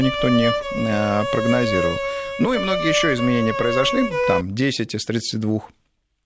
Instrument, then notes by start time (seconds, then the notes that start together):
violin
0.00 D5
0.61 C#5
2.52 D5
3.16 C#5
4.11 B4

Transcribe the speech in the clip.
никто не прогнозировал. Ну и многие еще изменения произошли. Там 10 из 32